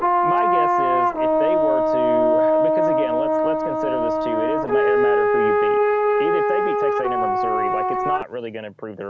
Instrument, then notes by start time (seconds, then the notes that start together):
trombone
0.00 F4
1.14 D#4
4.68 G#4
7.03 F#4